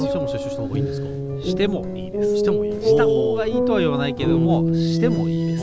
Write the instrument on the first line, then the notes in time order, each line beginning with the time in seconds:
tuba
0.00 C#4
0.73 C#3
1.46 F#3
2.12 G#3
2.82 A3
3.51 B3
4.21 E3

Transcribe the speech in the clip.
男性も接種した方がいいんですか？してもいいです。してもいい。した方がいいいとは言わないけども、してもいいです。